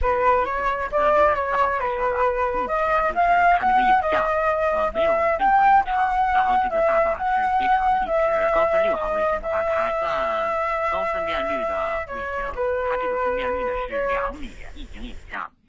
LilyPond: \new Staff \with { instrumentName = "flute" } { \time 4/4 \tempo 4 = 134 b'4 cis''4 d''4 cis''4 | b'2 dis''4 f''4 | fis''4 dis''2 e''4 | g''4 fis''2 e''4 |
fis''2 e''2 | dis''4 e''2.~ | e''2. cis''4 | b'2. cis''4 | }